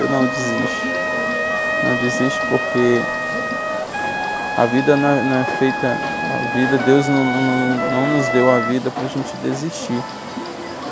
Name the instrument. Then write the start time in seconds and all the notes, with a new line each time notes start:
trumpet
0.00 D#5
3.91 G#5
6.79 F#5
7.76 E5